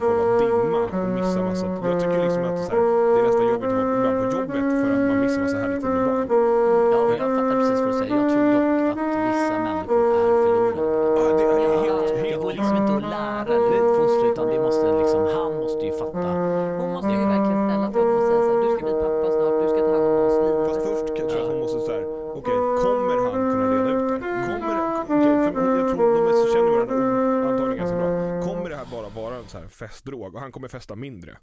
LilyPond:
\new Staff \with { instrumentName = "bassoon" } { \time 4/4 \tempo 4 = 67 ais4 fis4 f4 ais4 | c'4 cis'4. c'8 ais4 | c'4 d'4 dis'4 ais4 | dis2 g8 gis8 ais4 |
dis2 f4 g4 | ais4 dis2.~ | dis4 b4 c'4 f'8 e'8 | d'8 c'8 ais4 c'4 f4 | }